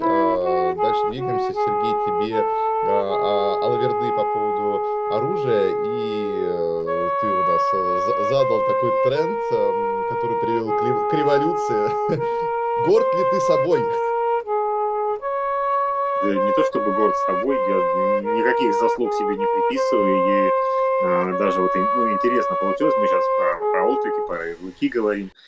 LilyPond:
\new Staff \with { instrumentName = "saxophone" } { \time 4/4 \tempo 4 = 79 e'8 fis'8 gis'8 fis'8 gis'4 a'4 | gis'1~ | gis'4 cis''2 c''4 | ais'2 gis'2 |
ais'4 c''4 ais'4 gis'4 | cis''4. c''8 cis''4 c''4 | ais'4 gis'8 ais'8 c''2 | cis''2 c''4 gis'4 | }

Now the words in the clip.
А, дальше двигаемся. Сергей, тебе а, а, алаверды по поводу оружия. И э, ты у нас э, задал такой тренд, который привел к революции. Горд ли ты собой? не то чтобы горд собой, я никаких заслуг себе не приписываю, и даже вот ну, интересно получилось, мы сейчас про, про отклики, про ярлыки говорим.